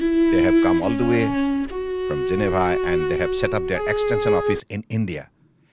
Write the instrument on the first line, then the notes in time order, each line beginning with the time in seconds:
viola
0.00 E4
0.82 C#4
1.70 F#4
3.75 G#4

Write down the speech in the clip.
They have come all the way from Geneva and they have set up their extension office in India.